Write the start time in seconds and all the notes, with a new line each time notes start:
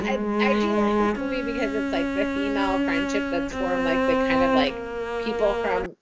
0.00 G#3
1.15 C#4
3.52 C4
4.66 A#3